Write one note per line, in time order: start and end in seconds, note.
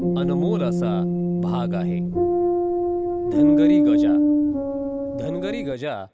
0.00 2.10 F3
2.15 3.32 F4
3.32 4.52 D4
4.52 5.72 C#4